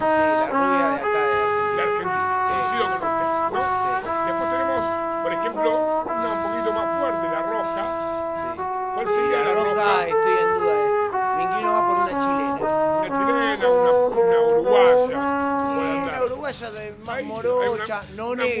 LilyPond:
\new Staff \with { instrumentName = "trombone" } { \time 4/4 \tempo 4 = 119 dis'4 cis'4 gis'2 | fis'2 e'4 fis'4 | e'2. dis'4 | e'1~ |
e'4 fis'4 gis'2 | a'4 gis'4 fis'4 f'4 | cis'4 dis'4 cis'4 b4 | ais4 b4 cis'2 | }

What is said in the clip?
Sí, la rubia de acá, de Argentina. De Argentina, Sí. coincido con usted, ¿no? Sí. Después tenemos, por ejemplo, una un poquito más fuerte, la roja. Sí. ¿Cuál Y sería la, la, roja, estoy en duda. eh. Me inclino más por una chilena. Una chilena, una, una uruguaya. puede Y andar. la uruguaya de más Ahí, morocha, una- no una negra.